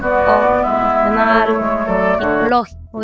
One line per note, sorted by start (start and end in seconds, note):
0.00 0.63 B3
0.00 1.25 B3
0.00 0.62 F#4
0.00 0.63 D5
0.62 1.28 G#3
0.62 1.86 E4
0.62 1.25 E5
1.25 2.49 A3
1.25 1.59 A3
1.25 1.89 C#5
1.59 1.87 G#3
1.86 2.18 F#3
1.86 2.17 A4
1.86 2.19 D5
2.17 2.49 D3
2.17 2.49 F#4
2.17 2.49 C#5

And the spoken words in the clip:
o emocional, psicológico.